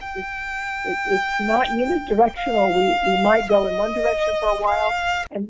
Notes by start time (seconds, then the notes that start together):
0.00 G5
2.35 F5
3.49 D#5
4.66 F5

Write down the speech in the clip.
It's, it, it's not unidirectional. We, we might go in one direction for a while and